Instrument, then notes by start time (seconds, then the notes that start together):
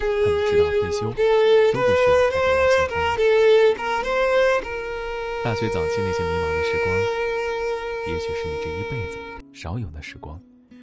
violin
0.00 G#4
1.16 A4
1.74 B4
2.31 C5
2.88 A#4
3.17 A4
3.77 A#4
4.03 C5
4.63 A#4